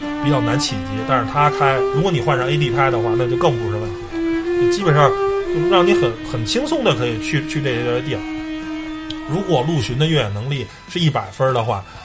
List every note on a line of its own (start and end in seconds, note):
0.00 0.67 D4
0.67 1.35 C4
1.35 2.04 G4
2.04 4.08 F4
4.11 4.44 E4
4.44 4.78 F4
4.80 5.45 G4
5.45 6.13 F4
6.13 10.22 D#4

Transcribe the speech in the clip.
比较难企及。但是它开，如果你换上 AD 胎的话，那就更不是问题了。就基本上就让你很很轻松的可以去去这些地儿。如果陆巡的越野能力是一百分的话，